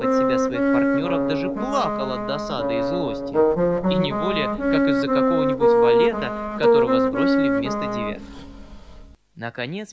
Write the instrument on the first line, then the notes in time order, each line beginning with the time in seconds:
bassoon
0.00 C4
0.52 C#4
1.02 C#3
1.55 G#3
2.56 C#3
3.32 D#3
3.55 F3
3.82 F#3
4.09 G#3
4.57 C#4
5.06 C4
5.59 A#3
6.11 G#3
6.61 A#3
6.85 C4
7.12 C#4
7.63 G#3